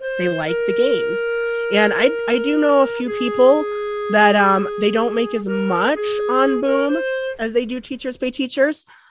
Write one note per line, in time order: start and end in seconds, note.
0.00 0.45 C5
0.45 3.05 A#4
3.05 5.43 G#4
5.45 5.93 A#4
5.93 6.64 G#4
6.64 6.88 A#4
6.88 7.35 C5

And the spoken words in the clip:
They like the games. And i i do know a few people that um they don't make as much on boom as they do teachers pay teachers